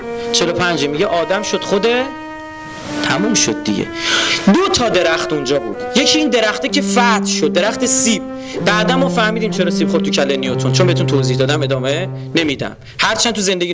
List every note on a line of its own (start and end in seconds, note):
0.00 0.95 A#3
0.98 2.86 D#4
2.86 3.81 D4
3.81 4.77 E4
4.77 5.72 F4
5.72 6.67 B3
6.67 7.60 G3
7.60 8.55 C4
8.59 9.53 F3
9.53 10.48 G3
10.48 12.39 C3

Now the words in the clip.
45 میگه آدم شد خود تموم شد دیگه. دو تا درخت اونجا بود. یکی این درخته که فتح شد درخت سیب. بعدا ما فهمیدیم چرا سیب خورد تو کله نیوتن. چون بهتون توضیح دادم ادامه نمیدم. هرچند تو زندگی